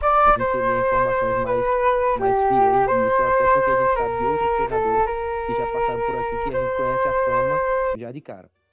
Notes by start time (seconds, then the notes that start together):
0.01 D5
0.38 C5
1.46 B4
2.19 G4
2.87 C5
3.95 A#4
4.71 A4
5.06 A#4
6.52 C5